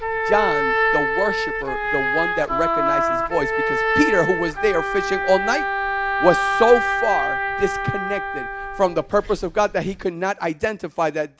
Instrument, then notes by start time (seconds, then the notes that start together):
oboe
0.00 A4
1.66 G#4
2.47 E4
3.29 A4
4.55 G4